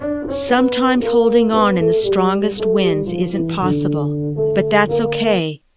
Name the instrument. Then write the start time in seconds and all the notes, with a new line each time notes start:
tuba
0.00 D4
0.28 C#4
0.49 B3
1.02 A#3
1.54 B3
1.79 A3
2.03 G3
2.58 A3
2.80 G3
3.07 F3
3.31 E3
3.62 D3
4.35 A3
4.89 A#3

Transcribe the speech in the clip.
sometimes holding on in the strongest winds isn't possible, but that's okay.